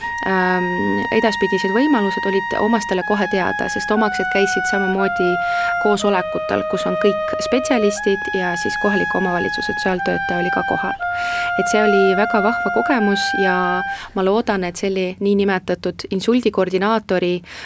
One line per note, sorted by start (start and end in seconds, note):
0.00 3.00 A#5
3.00 3.95 G#5
3.95 4.95 F#5
4.96 5.96 F5
5.99 7.95 D#5
7.95 9.95 G#5
9.96 10.96 G5
10.99 12.97 F5
12.97 13.97 G5